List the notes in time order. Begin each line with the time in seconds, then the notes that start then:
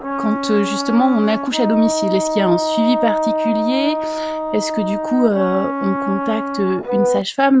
0.00 C#4
1.51 D#4
5.31 C#4
6.85 B3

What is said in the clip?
quand justement on accouche à domicile Est-ce qu'il y a un suivi particulier? Est-ce que du coup on contacte une sage-femme?